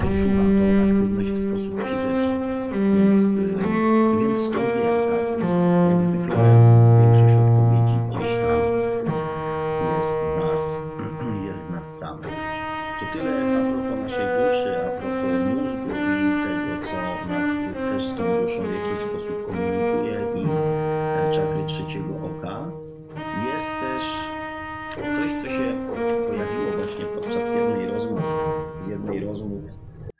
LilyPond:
\new Staff \with { instrumentName = "double bass" } { \time 4/4 \tempo 4 = 66 g2 c'4 g4 | a4 ais4 f4 ais,4~ | ais,4 ais4 dis2~ | dis4. dis'4 c'4 b8~ |
b8 c'4 d'4 dis'8 d'8 c'8 | ais8 gis4 ais4 dis4.~ | dis4. dis'2 d'8 | c'8 ais8 gis4 ais4 dis4 | }